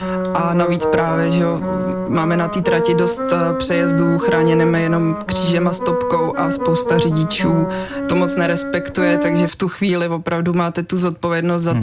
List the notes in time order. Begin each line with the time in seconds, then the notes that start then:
0.00 F#3
0.51 F3
0.78 D#3
1.05 C#3
1.59 F#3
2.10 G#3
2.62 A#3
3.15 C4
3.67 C#4
4.20 A#3
4.72 G#3
5.26 F#3
5.78 B3
6.32 C#4
6.58 B3
6.84 A#3
7.09 G#3
7.38 F#3
7.88 C#4
8.97 D4